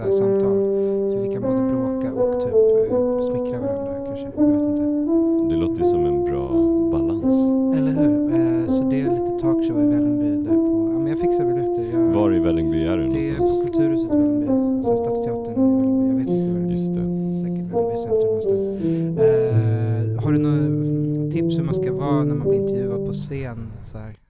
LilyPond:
\new Staff \with { instrumentName = "tuba" } { \time 4/4 \tempo 4 = 83 g2 c'4 b8 a8 | b4 cis'4 d'4 e'4 | f'4 e'4 c'4 d'8 e'8 | c'8 f'8 e'8 d'4 e'4 f'8~ |
f'8 e'2 f'8 e'8 d'8 | c'8 ais4 c'4 f4.~ | f8 ais8 a8 g8 e8 a8 a,4 | d4. e8 fis8 d8 g4 | }